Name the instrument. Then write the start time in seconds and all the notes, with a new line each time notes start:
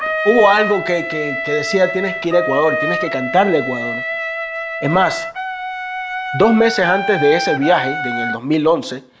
trumpet
0.00 D#5
0.73 E5
2.30 D#5
3.04 E5
5.34 F#5
6.83 G5
7.61 F#5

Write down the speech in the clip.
hubo algo que, que- que decía, tienes que ir a Ecuador, tienes que cantarle a Ecuador. Es más, dos meses antes de ese viaje, de en el 2011,